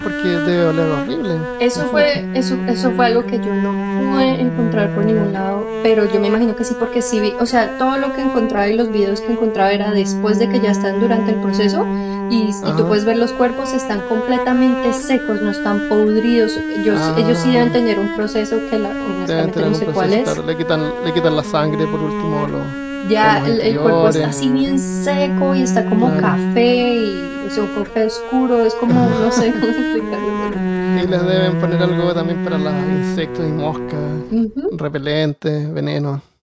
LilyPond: \new Staff \with { instrumentName = "cello" } { \time 4/4 \tempo 4 = 56 d'8 cis'8 b4 fis4 g4 | e4 a4 b4 c'4 | a4 g2. | c'4 b8 c'8 d'4 dis'4 |
e'4 cis'4 a4 b4 | gis4 cis'4 cis4 fis4~ | fis4 cis'4 ais4 b8 dis'8 | gis8 fis8 e4 fis4 b,4 | }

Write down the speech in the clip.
Porque debe oler horrible. eso fue, eso, eso fue algo que yo no pude encontrar por ningún lado, pero yo me imagino que sí, porque sí vi, o sea, todo lo que encontraba y los videos que encontraba era después de que ya están durante el proceso, y, y tú puedes ver los cuerpos, están completamente secos, no están podridos. Yo, sí- Ellos sí deben Ah. tener un proceso que la, honestamente no sé cuál es. claro. Le quitan, le quitan la sangre por último. Lo, Ya el, el cuerpo está así bien seco y está como Claro. café y, o sea, un café oscuro, es como, no sé cómo explicarlo, pero... y les deben poner algo también para los insectos y moscas, Ujú. repelentes, veneno.